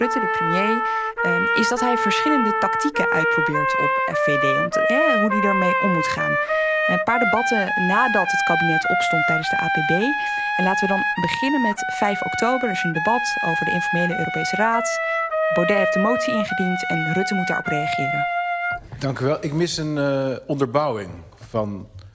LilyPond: \new Staff \with { instrumentName = "trumpet" } { \time 4/4 \tempo 4 = 102 a'2 ais'4 a'4~ | a'4 ais'4 c''4 d''4 | dis''4 c''4. d''8 dis''4 | f''8 g''8 gis''4 g''4 f''4 |
g''4 gis''2 ais''4 | fis''2 gis''2 | fis''4 e''4 dis''2 | fis''2 f''2 | }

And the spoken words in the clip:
Rutte, de premier, um, is dat hij verschillende tactieken uitprobeert op FVD, om hoe hij ermee om moet gaan. Een paar debatten nadat het kabinet opstond tijdens de APB. En laten we dan beginnen met 5 oktober. Er is een debat over de informele Europese Raad. Baudet heeft de motie ingediend en Rutte moet daarop reageren. Dank u wel. Ik mis een uh, onderbouwing van